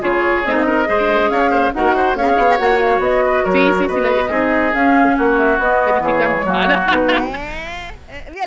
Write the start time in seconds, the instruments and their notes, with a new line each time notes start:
0.00 bassoon C#3, clarinet F4, oboe G#4, flute C#5
0.44 bassoon C4, clarinet D#4, flute D#5
0.66 oboe A#4
0.85 bassoon G#3, clarinet G#4, oboe C5
1.30 bassoon C#4, oboe C#5, flute F5
1.50 oboe C5
1.73 bassoon D#4, clarinet F#4, oboe A#4, flute F#5
1.95 oboe C5
2.15 bassoon C#4, clarinet G#4, oboe C#5, flute F5
2.37 bassoon B3
2.57 bassoon A#3, clarinet F#4, flute F#5
2.79 flute F5
2.99 bassoon B3, flute D#5
3.25 oboe B4
3.43 bassoon F#3, oboe A#4, flute C#5
3.87 bassoon B3, oboe B4, flute D#5
4.29 bassoon C4, clarinet D#4, oboe G#4
4.73 clarinet C#4, bassoon C#4, flute F5
5.17 bassoon A#3, oboe F#4, flute F#5
5.37 flute E5
5.58 bassoon B3, clarinet B3, flute D#5
5.99 bassoon E3, oboe G#4, flute C#5
6.22 clarinet A#3
6.36 clarinet G#3
6.45 bassoon F#3, clarinet A#3, oboe F#4
6.85 bassoon B2, clarinet D#4, flute B4